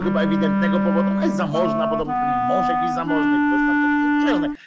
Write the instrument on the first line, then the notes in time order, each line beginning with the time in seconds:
clarinet
0.00 G3
1.51 A3
2.05 B3
3.04 D4